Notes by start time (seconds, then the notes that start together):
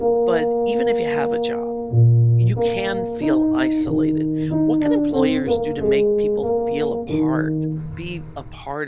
0.00 A#3
1.91 A#2
2.56 A#3
3.21 D#4
3.87 D#3
4.50 D#4
4.80 D4
5.13 C4
5.47 A#3
5.80 G#3
6.42 A#3
7.09 D#3